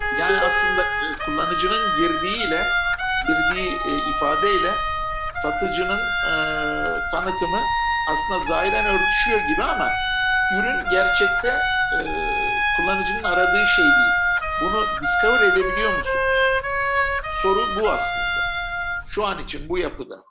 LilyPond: \new Staff \with { instrumentName = "oboe" } { \time 4/4 \tempo 4 = 101 gis'2 dis''2 | f''4 fis''8 f''8 dis''2~ | dis''4 f''2.~ | f''16 ais''2 gis''4.~ gis''16~ |
gis''16 fis''2 f''4 fis''8.~ | fis''16 gis''2 f''4.~ f''16~ | f''16 dis''4 f''4 cis''8. c''4 | cis''4 dis''4 f''2 | }